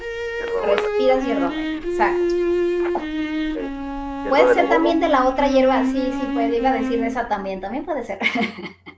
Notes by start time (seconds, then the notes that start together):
0.00 A#4
0.59 G#4
1.19 C#4
1.49 D#4
1.83 F4
2.98 D#4
3.58 C#4
5.35 C4
5.94 C#4
6.57 C4